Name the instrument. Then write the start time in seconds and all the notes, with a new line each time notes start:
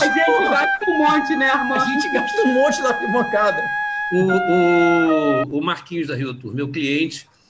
trumpet
0.00 G5
0.80 G#5
4.28 F5
5.07 D#5